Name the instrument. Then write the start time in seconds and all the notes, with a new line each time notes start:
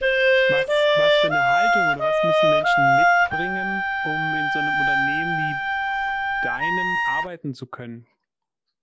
clarinet
0.01 C5
0.67 D5
1.29 F5
1.98 D#5
2.62 F5
3.29 G5
6.59 A#5